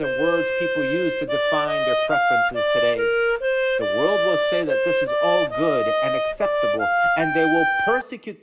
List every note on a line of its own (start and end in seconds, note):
0.01 1.28 C5
1.28 1.67 D5
1.67 2.09 D#5
2.09 2.51 F5
2.54 2.96 D5
2.96 3.38 A#4
3.40 3.80 C5
3.80 4.64 D5
4.66 5.06 C5
5.06 5.48 D5
5.49 6.34 D#5
6.38 6.78 D5
6.78 7.19 F5
7.19 8.01 G5